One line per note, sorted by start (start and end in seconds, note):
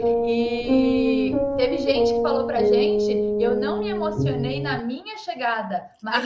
0.00 0.64 A#3
0.67 1.31 C4
1.32 1.94 C#4
1.94 2.55 A#3
2.55 4.15 G#3
4.17 4.80 C#3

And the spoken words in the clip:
E teve gente que falou pra gente, eu não me emocionei na minha chegada, mas